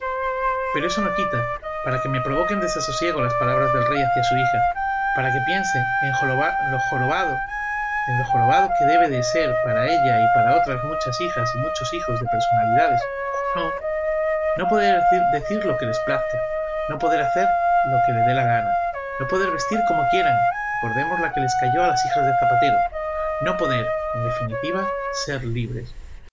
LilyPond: \new Staff \with { instrumentName = "flute" } { \time 4/4 \tempo 4 = 76 c''4 d''4 dis''2 | d''4 f''4 g''2~ | g''4. gis''4 g''8 f''8 dis''8~ | dis''8 f''4 dis''2 f''8~ |
f''8 cis''4 dis''4 f''4 dis''8~ | dis''4. f''2~ f''8 | cis''4 f''4 gis''4 fis''4 | f''4 dis''2 cis''4 | }